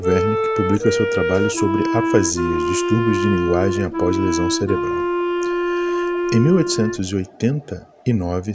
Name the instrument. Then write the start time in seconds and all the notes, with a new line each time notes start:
clarinet
0.00 A4
0.79 A#4
1.54 E4
2.33 F4
3.90 E4
4.64 F4